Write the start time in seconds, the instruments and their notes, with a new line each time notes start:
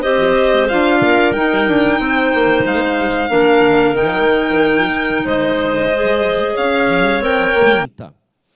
0.00 bassoon C4, clarinet G4 C5, violin D#5
0.68 bassoon D4, clarinet F4, violin F5
1.03 clarinet A#4
1.32 clarinet D#4, bassoon D#4, violin G5
1.67 bassoon D4
1.99 bassoon C4, clarinet C5
2.34 bassoon A#3
2.65 bassoon G#3, violin F5
3.29 bassoon A#3, clarinet D4 A#4
3.92 bassoon D#3, clarinet D#4, violin G5
5.24 bassoon G#3, clarinet C5, violin D#5
5.94 clarinet G#4
6.53 bassoon C#4, clarinet C#5, violin F5
7.20 bassoon C4, clarinet A#4, violin G5
7.54 bassoon A#3